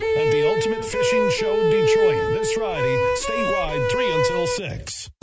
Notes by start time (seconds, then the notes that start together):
0.00 A4
0.92 B4
1.37 A4
2.74 B4
3.21 C#5
3.68 B4